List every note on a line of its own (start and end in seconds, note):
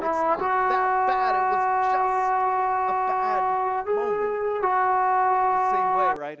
0.00 0.38 E4
0.39 3.85 F#4
3.85 4.62 G#4
4.62 6.16 F#4